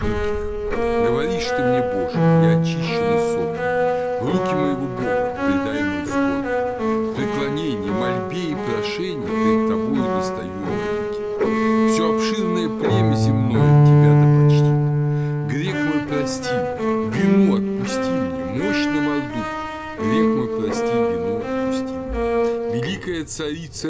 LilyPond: \new Staff \with { instrumentName = "double bass" } { \time 4/4 \tempo 4 = 84 gis4 ais4 b4 e4 | ais4 b4 fis4 b8 cis'8 | d'8 cis'8 b8 a8 gis4 fis4 | gis4 a4 fis4 gis4 |
a2 a,4 d4~ | d2 d'8 c'8 b8 a8 | g4 c'4 d'4 dis'4 | a4 ais4 c'4 ais4 | }